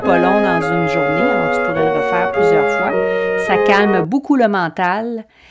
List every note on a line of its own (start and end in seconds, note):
0.00 0.58 C4
0.00 1.74 G#4
0.00 0.58 D#5
0.00 0.61 G#5
0.58 1.16 C#4
0.58 3.47 C#5
0.58 1.74 F5
1.17 1.75 B3
1.74 2.33 A#3
1.74 2.33 F#4
1.74 2.32 F#5
2.33 2.91 G#3
2.33 2.91 G#4
2.33 2.88 F5
2.88 3.48 F#3
2.88 3.46 A#4
2.88 4.04 D#5
3.46 4.05 G#3
3.46 3.75 G#4
3.46 3.78 C5
3.76 4.05 F#4
3.76 4.05 A#4